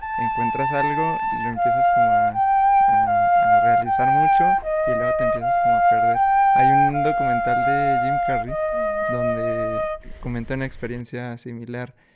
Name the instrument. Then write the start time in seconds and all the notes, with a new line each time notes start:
flute
0.00 A5
1.54 F5
2.32 G5
3.06 F5
3.84 G5
4.62 D#5
5.40 F5
6.14 G5
6.92 F5
8.47 D#5